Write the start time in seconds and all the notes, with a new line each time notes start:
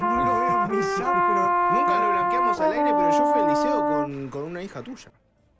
0.00 F4
0.68 G4
1.04 F4
2.58 D#4
2.74 D4